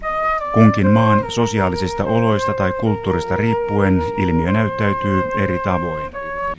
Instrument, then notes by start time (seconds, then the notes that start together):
flute
0.02 D#5
0.39 D5
0.82 C5
1.22 A#4
2.04 C5
2.85 A#4
4.47 C5
6.13 C#5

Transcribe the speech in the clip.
Kunkin maan sosiaalisista oloista tai kulttuurista riippuen ilmiö näyttäytyy eri tavoin.